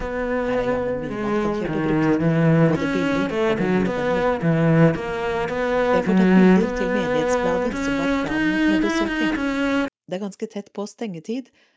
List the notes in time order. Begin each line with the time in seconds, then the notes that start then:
0.00 B3
1.09 G#3
1.67 D#3
2.20 E3
2.75 C#4
3.30 A3
3.59 F#3
3.85 B3
4.42 E3
4.94 A#3
5.48 B3
6.06 F#3
6.61 B3
7.72 C#4
8.27 D#4
8.82 E4
9.07 D#4
9.35 C#4